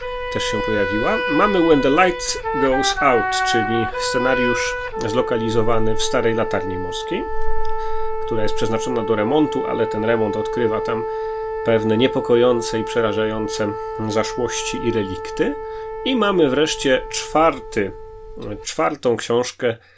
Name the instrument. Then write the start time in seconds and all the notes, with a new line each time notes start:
oboe
0.00 B4
2.43 A4
2.70 G4
2.95 F#4
3.92 B4
4.92 A4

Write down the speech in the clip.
też się pojawiła. Mamy When the Light Goes Out, czyli scenariusz zlokalizowany w starej latarni morskiej, która jest przeznaczona do remontu, ale ten remont odkrywa tam pewne niepokojące i przerażające zaszłości i relikty. I mamy wreszcie czwarty czwartą książkę,